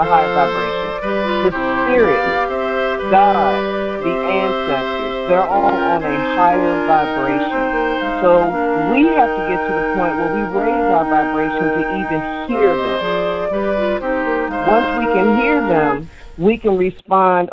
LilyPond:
<<
  \new Staff \with { instrumentName = "flute" } { \time 4/4 \tempo 4 = 120 f''4 d''2 c''4 | f''4 e''4 d''2 | e''2. f''8 g''8 | gis''2 g''2 |
f''2 g''2~ | g''4 f''4 g''2~ | g''4 f''8 dis''8 d''2 | c''4 f''2. | }
  \new Staff \with { instrumentName = "oboe" } { \time 4/4 c''2 b'4 g'4 | d''4 c''4 b'2 | c''2. ais'4 | c''4 ais'2 c''4~ |
c''4 ais'2.~ | ais'1~ | ais'4 c''2 b'4 | g'4 c''4 ais'4. gis'8 | }
  \new Staff \with { instrumentName = "clarinet" } { \time 4/4 a'2 g'8 f'8 e'4 | g'1~ | g'2. f'4 | dis'4 f'4 dis'2~ |
dis'4 d'4 dis'2~ | dis'4 d'4 dis'2~ | dis'4 g'4 gis'4 g'8 f'8 | dis'2. d'4 | }
  \new Staff \with { instrumentName = "bassoon" } { \time 4/4 f2 g4 c4 | b4 c'4 g2 | c'2. cis'4 | c'4 d'4 dis'8 d'8 c'8 ais8 |
gis4 ais4 dis2~ | dis4 ais4 dis'4 dis4 | dis'4 c'4 f4 g4 | c'8 ais8 gis4 ais2 | }
>>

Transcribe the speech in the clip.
a higher vibration. The spirits, God, the ancestors, they're all on a higher vibration. So we have to get to the point where we raise our vibration to even hear them. Once we can hear them, we can respond